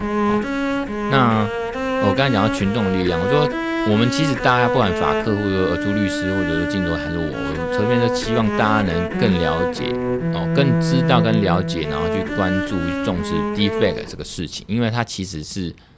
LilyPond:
\new Staff \with { instrumentName = "cello" } { \time 4/4 \tempo 4 = 137 gis4 cis'4 gis4 ais4 | c'4 cis'4 ais4 b4 | e'4 cis'4 b4 a4 | d'1~ |
d'8. cis'8 b4. a8 gis8 cis'16~ | cis'16 a8 fis8 b4 b,4 e8.~ | e2. a4 | d'4 cis'4 gis4 a4 | }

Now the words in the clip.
哦，那我刚才讲到群众的力量，我说我们其实大家不管法客或者说朱律师，或者说镜周还是我，我这边是希望大家能更了解 哦，更知道跟了解，然后去关注、去重视 defect 这个事情，因为它其实是。